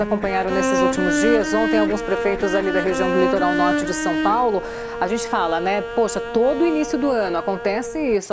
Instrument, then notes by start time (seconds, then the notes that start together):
cello
0.00 G#3
0.24 A#3
0.48 C4
0.95 D4
1.41 D#4
1.91 A#3
2.41 D#4
2.64 D4
2.89 C4
3.37 D4
3.84 D#4
4.33 A#3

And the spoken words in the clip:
acompanharam nesses últimos dias. Ontem, alguns prefeitos ali da região do litoral norte de São Paulo, a gente fala, né? Poxa, todo início do ano acontece isso,